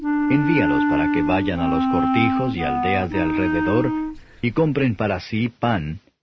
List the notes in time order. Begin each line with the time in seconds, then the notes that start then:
0.00 D4
1.53 C4
2.54 B3
3.10 D#4